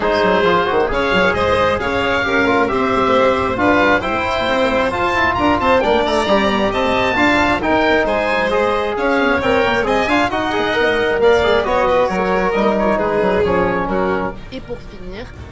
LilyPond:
<<
  \new Staff \with { instrumentName = "oboe" } { \time 4/4 \tempo 4 = 134 c''2 f''4 dis''4 | f''2 e''2 | f''4 g''2 a''4 | ais''8 a''8 g''8 ais''4. a''4~ |
a''4 g''4 gis''4 dis''4 | f''4 g''4 gis''4 fis''4~ | fis''4 f''4 dis''4 cis''4 | dis''8 cis''8 b'4 cis''4 ais'4 | }
  \new Staff \with { instrumentName = "violin" } { \time 4/4 gis'2 cis''4 c''4 | cis''4 ais'4 c''2 | b'4 c''2. | ais'8 c''8 d''2 dis''4 |
f''4 ais'4 c''2 | cis''2 dis''8 f''8 dis''4~ | dis''4 d''4 cis''8 b'8 ais'4~ | ais'4 gis'2 fis'4 | }
  \new Staff \with { instrumentName = "trombone" } { \time 4/4 dis'4 f'8 fis'8 gis'2~ | gis'4 g'8 f'8 g'2 | f'4 e'2 f'4~ | f'4 d'4 g'2 |
f'4 dis'2 gis'4~ | gis'4 ais'4 gis'8 f'8 fis'8 gis'8 | ais'4. gis'8 fis'2 | dis'2 cis'2 | }
  \new Staff \with { instrumentName = "bassoon" } { \time 4/4 gis8 fis8 f8 dis8 cis8 fis8 gis4 | cis4 cis'4 c'2 | d'4 e'4 c'4 f'8 e'8 | d'8 c'8 ais8 a8 g4 c'4 |
d'4 dis'4 gis2 | cis'4 c'8 ais8 c'8 d'8 dis'4~ | dis'4 ais4 b4 fis4 | g4 gis8 fis8 f4 fis4 | }
>>